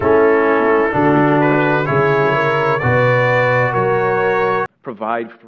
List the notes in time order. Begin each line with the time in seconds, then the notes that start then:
0.00 A3 C#4 E4 A4
0.90 D3 D4 F#4
1.40 B4
1.86 C#3 E4 G#4 C#5
2.34 A#4
2.79 B2 F#4 B4 D5
3.71 F#3 A#4 C#5